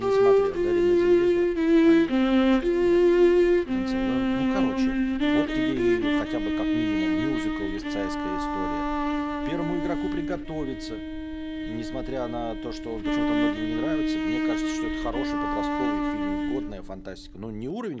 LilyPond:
\new Staff \with { instrumentName = "viola" } { \time 4/4 \tempo 4 = 115 g'4 f'2 e'4 | c'4 f'2 c'4~ | c'2 d'8 dis'8 f'8 d'8 | dis'2. d'4~ |
d'1 | dis'1~ | dis'4 d'4 dis'2~ | dis'4 d'2. | }